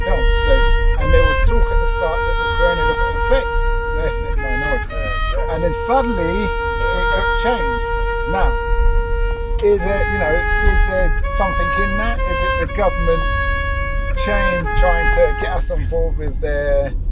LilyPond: \new Staff \with { instrumentName = "oboe" } { \time 4/4 \tempo 4 = 123 ais'2 c''4 ais'4~ | ais'1~ | ais'4 gis'4 dis''4 ais'4~ | ais'1~ |
ais'1 | gis'2. cis''4~ | cis''4 c''4 cis''2~ | cis''4 c''4 gis'2 | }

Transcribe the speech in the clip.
don't. So, and there was talk at the start that the corona doesn't affect the ethnic minority, Yeah, yes. and then suddenly It it, got changed. Now, is there, you know, is there something in that? Is it the government chain trying to get us on board with their